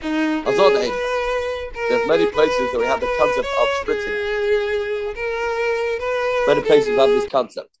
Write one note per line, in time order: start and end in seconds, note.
0.02 0.45 D#4
0.45 0.85 G#4
0.85 1.70 B4
1.74 2.11 A#4
2.11 2.32 G#4
2.33 2.76 B4
2.79 3.00 A#4
3.01 3.42 B4
3.42 3.85 C#5
3.85 5.14 G#4
5.15 5.99 A#4
5.99 6.63 B4
6.64 6.85 A4
6.85 7.28 G#4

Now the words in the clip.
Hazah the There's many places that we have the concept of spritzing. Many places have this concept.